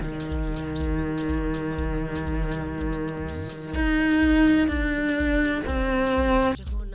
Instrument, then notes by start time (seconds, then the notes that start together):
cello
0.00 D#3
3.74 D#4
4.67 D4
5.66 C4